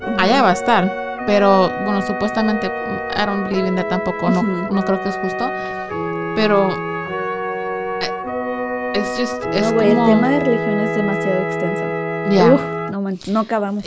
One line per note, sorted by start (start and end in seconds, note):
0.00 1.19 A#3
0.00 3.52 F#4
0.00 1.17 C#5
0.00 1.18 F#5
1.17 2.34 B3
1.17 7.05 B4
1.17 3.53 D#5
2.34 3.52 A#3
3.52 4.71 G#3
3.52 4.70 E4
3.52 4.72 E5
4.71 5.89 F#3
4.71 5.88 F#4
4.71 5.90 D#5
5.88 7.05 E3
5.88 7.06 G#4
5.88 8.25 C#5
7.05 8.23 F#3
7.05 9.39 F#4
7.05 8.23 A#4
8.23 9.41 B3
8.23 12.93 B4
8.23 9.40 D#5
9.39 12.93 E3
9.39 12.92 G#4
9.39 12.93 E5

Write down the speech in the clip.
allá va a estar. Pero bueno, supuestamente, mm, I don't believe in that tampoco, no, no creo que es justo. Pero es just, es no, güey, como, el tema de religión es demasiado extenso. yeah. Uf, no manches, no acabamos.